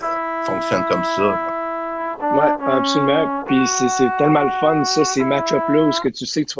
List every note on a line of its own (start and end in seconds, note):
0.01 2.19 E4
2.20 2.58 D4
2.58 3.45 C#4
3.47 5.19 F#4
5.19 6.06 E4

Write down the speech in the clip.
fonctionnent comme ça. Ouais, absolument. Puis c'est tellement le fun, ça, ces match-up-là, où ce que tu sais que tu